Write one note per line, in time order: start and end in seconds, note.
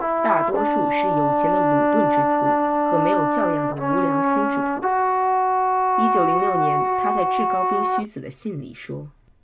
0.00 0.54 E4
0.55 3.76 D4
3.76 4.82 C#4
4.82 8.03 F#4